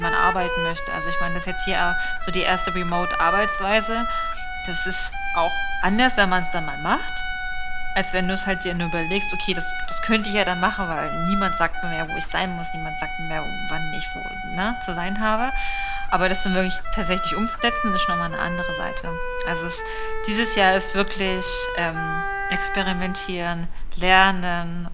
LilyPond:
\new Staff \with { instrumentName = "oboe" } { \time 4/4 \tempo 4 = 82 a'8 b'8 cis''4 fis''4 e''4 | d''4 e''4 fis''4 g''4 | fis''1 | gis''4 fis''8 e''8 fis''4 e''4 |
fis''8 g''16 fis''2.~ fis''16~ | fis''4 g''4 fis''4 e''4 | d''4 c''4 b'4 a'4~ | a'4 b'4 g'2 | }